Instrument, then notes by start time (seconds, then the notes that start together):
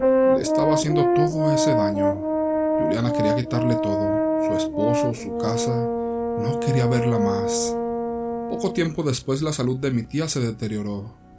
horn
0.00 C4
0.43 D#4
0.88 F4
1.30 D#4
1.93 D4
2.14 D#4
3.00 D4
3.43 D#4
4.71 D4
5.16 A#3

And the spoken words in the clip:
le estaba haciendo todo ese daño. Juliana quería quitarle todo, su esposo, su casa, no quería verla más. Poco tiempo después la salud de mi tía se deterioró.